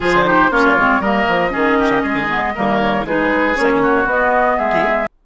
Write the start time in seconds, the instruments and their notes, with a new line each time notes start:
0.00 bassoon F3, clarinet F4, oboe G#4, flute C5
0.24 clarinet D#4, oboe G4
0.50 bassoon A#3, clarinet C#4, oboe F4, flute C#5
0.77 bassoon G#3, clarinet C4
1.00 bassoon G3, clarinet A#3, oboe A#4, flute D#5
1.28 bassoon F3
1.50 bassoon D#3, clarinet C#4, oboe G#4
1.79 oboe G4
2.02 bassoon G#3, oboe G#4
2.28 clarinet B3
2.55 bassoon G3, clarinet A#3, oboe A#4
2.80 flute C#5
3.04 bassoon G#3, clarinet D#4, oboe G#4, flute B4
3.54 bassoon A#3, clarinet C#4, flute C#5
3.82 oboe F#4
4.05 bassoon B3, clarinet B3, flute D#5
4.57 bassoon G#3, oboe G#4, flute E5